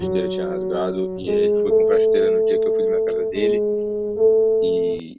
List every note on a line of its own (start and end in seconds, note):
0.00 1.22 F#3
1.26 1.68 G#3
1.68 3.34 A3
3.34 4.16 G#3
4.16 4.99 A3